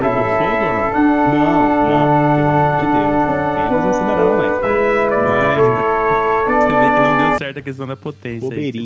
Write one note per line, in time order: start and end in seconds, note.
0.00 0.93 C#4
0.00 0.92 E4
0.00 3.69 A4
0.00 0.93 E5
0.92 4.61 D4
0.92 1.85 D4
0.92 4.62 F#5
1.85 2.78 D3
2.79 3.25 D4
3.27 3.69 C#4
3.69 4.15 B3
3.69 5.54 B4
4.15 4.61 A3
4.62 5.54 G#3
4.62 6.45 E4
4.62 5.08 E5
5.10 5.56 D5
5.54 6.46 A3
5.54 6.92 A4
5.54 6.47 C#5
6.45 7.38 B3
6.45 7.37 D4
6.45 7.38 D5
6.92 7.38 G#4